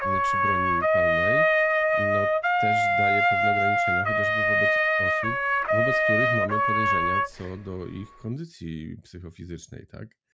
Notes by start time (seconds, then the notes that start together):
0.00 C#5
0.81 D#5
2.43 F5
4.05 D#5
5.23 C#5
5.67 D#5
6.49 C#5